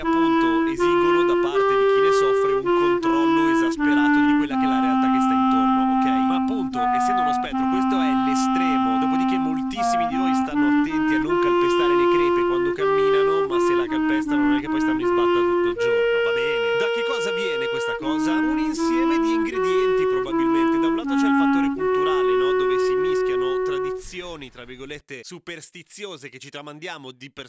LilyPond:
\new Staff \with { instrumentName = "clarinet" } { \time 4/4 \tempo 4 = 80 e'4 f'4 g'4. f'8 | e'4 d'4 c'2~ | c'4 b4 c'2~ | c'4 ais8 c'8 d'8 dis'8 f'4~ |
f'4 g'4 f'8 dis'8 d'8 dis'8 | f'4 ais'2. | dis'4 e'4 fis'4 e'4 | cis'4 fis'2. | }